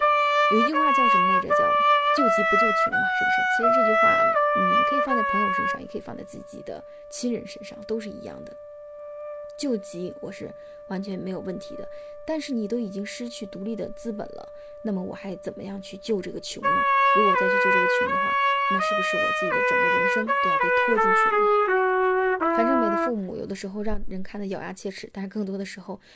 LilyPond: \new Staff \with { instrumentName = "trumpet" } { \time 4/4 \tempo 4 = 83 d''4 cis''4 d''4 e''4 | fis''4 e''4 d''4 cis''4 | d''1~ | d''1~ |
d''1~ | d''2. cis''4 | b'4 cis''4 dis''4 b'4 | cis''8 b'8 a'8 gis'8 fis'4 e'4 | }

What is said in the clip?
有一句话叫什么来着？叫救急不救穷嘛，是不是？其实这句话，嗯，可以放在朋友身上，也可以放在自己的亲人身上，都是一样的。救急我是完全没有问题的，但是你都已经失去独立的资本了，那么我还怎么样去救这个穷呢？如果再去救这个穷的话，那是不是我自己的整个人生都要被拖进去了呢？樊胜美的父母有的时候让人看得咬牙切齿，但是更多的时候，